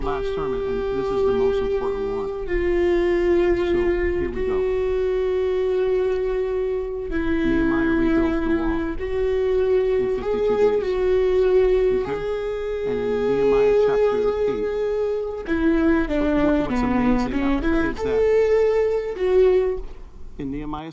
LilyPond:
\new Staff \with { instrumentName = "viola" } { \time 4/4 \tempo 4 = 97 g'1 | f'2. fis'4~ | fis'2.~ fis'8 e'8~ | e'2~ e'8 fis'4.~ |
fis'8 gis'4 fis'2 gis'8~ | gis'1~ | gis'4 e'4 d'4 b4 | cis'8 e'8 a'2 fis'4 | }